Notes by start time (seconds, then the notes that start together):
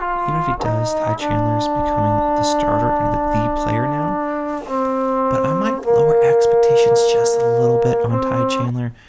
0.00 F4
0.63 D#4
1.19 D4
4.66 C4
5.82 A#3
8.09 C4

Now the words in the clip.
But Even if he does, Ty Chandler is becoming the starter, the player now. But I might lower expectations just a little bit on Ty Chandler.